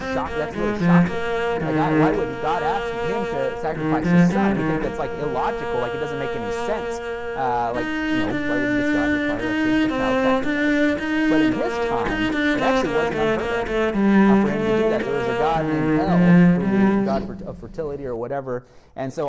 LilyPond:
\new Staff \with { instrumentName = "cello" } { \time 4/4 \tempo 4 = 112 c'8 ais8 gis8 f8 ais4 dis4 | ais2. dis8 f8 | g8 dis8 ais2.~ | ais2~ ais8 dis'4 d'8~ |
d'4. dis'4 c'4 d'8~ | d'8 dis'4 ais4 dis'8 d'8 c'8 | ais8 a8 ais8 a8 g4 a4 | ais4 dis4 f4 g4 | }